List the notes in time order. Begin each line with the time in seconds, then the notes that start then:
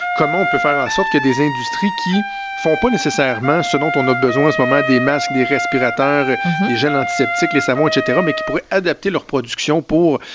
0.00 F5
0.86 A5
1.28 A#5
2.12 G5
3.42 F5
4.27 D#5
5.12 F5
6.00 G5
6.86 F5
7.74 D#5